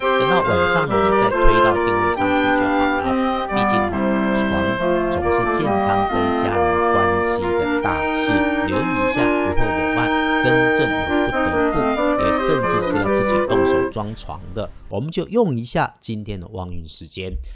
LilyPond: <<
  \new Staff \with { instrumentName = "oboe" } { \time 4/4 \tempo 4 = 138 g''4 f''4 e''8 d''8 c''4 | d''4 g''4 f''4 dis''4 | d''4 c''2. | d''4 dis''2 d''4~ |
d''4 f''4 g''2 | gis''2 g''2~ | g''2. f''4 | dis''4 d''8 dis''16 f''16 d''4 c''4 | }
  \new Staff \with { instrumentName = "flute" } { \time 4/4 c''2 ais'4 c''4 | ais'4 g'2.~ | g'8 f'8 e'2 f'4~ | f'4 g'4 f'2~ |
f'4 ais'2. | c''4 ais'2.~ | ais'2 dis''4. d''8~ | d''8 c''4 b'16 a'16 b'4 g'4 | }
  \new Staff \with { instrumentName = "clarinet" } { \time 4/4 g'4 gis'4 g'4 f'4~ | f'4 d'2 c'4 | b4 g2 a4 | ais2 c'4 ais4~ |
ais4 f'8 d'8 dis'2~ | dis'4 f'4 dis'2~ | dis'4. f'8 dis'8 d'8 c'8 d'8 | dis'8 g'8 gis'8 d'8 g'8 f'8 e'4 | }
  \new Staff \with { instrumentName = "bassoon" } { \time 4/4 c'4 f4 g4 a4 | ais4 b2 c'4 | g4 c2 f4 | ais8 a8 g4 a4 ais4~ |
ais2 dis'4 d'4 | c'4 d'4 dis'2 | dis4 dis'8 d'8 c'8 ais8 a8 b8 | c'4 f4 g4 c4 | }
>>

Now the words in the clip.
等到晚上呢，你再推到定位上去就好了。毕竟哈，床总是健康跟家人关系的大事，留意一下，无后某办，真正有不得不。也甚至是要自己动手装床的，我们就用一下今天的旺运时间。